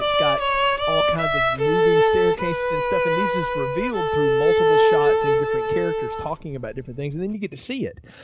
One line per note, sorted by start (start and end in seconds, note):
0.00 0.38 D5
0.38 0.78 C#5
0.78 1.17 D5
1.18 1.57 E5
1.58 2.37 A4
2.37 3.92 B4
3.92 6.29 A4